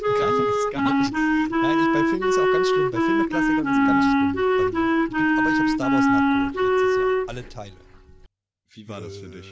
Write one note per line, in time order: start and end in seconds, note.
0.00 0.72 G#4
0.73 1.09 C#4
1.11 1.47 D#4
1.49 2.18 E4
2.18 2.90 F#4
2.92 3.28 E4
3.28 3.62 D#4
3.62 4.34 C#4
4.34 4.70 F#4
4.72 5.08 E4
5.11 5.78 D#4
5.78 6.50 C#4
6.54 7.26 F#4